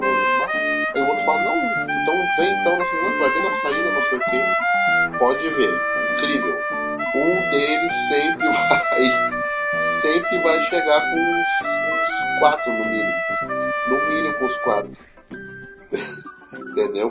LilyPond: \new Staff \with { instrumentName = "trumpet" } { \time 4/4 \tempo 4 = 129 c''4 dis''4 f''2 | g''2 c''2 | d''4 e''4 f''4 d''4~ | d''2. e''4~ |
e''8 f''8 g''4 f''4 e''4 | d''2 e''4 fis''4 | g''4 e''4 fis''4 e''4~ | e''4 d''2. | }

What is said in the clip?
um. Aí o outro fala, não, então vem então, assim, não, tu vai ver na saída, não sei o que. Pode ver, incrível. Um deles sempre vai, sempre vai chegar com uns, uns quatro no mínimo. No mínimo com os quatro. entendeu?